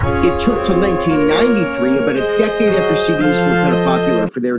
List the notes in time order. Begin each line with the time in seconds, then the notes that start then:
0.00 C#4 F4 G#4 C#5
0.56 C4
1.08 A#3 A#4
1.58 C#4
2.13 G#3 G#4 C5 D#5
2.69 F#3
3.20 F3 A4 F5
3.70 D#5